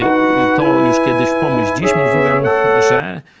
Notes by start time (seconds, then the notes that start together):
0.00 D#4 F#4 B4 F#5
0.59 E4 G#5
1.52 D#4
1.80 C#4 G#4 C#5 E5
2.12 B3
2.40 A3 A4 F#5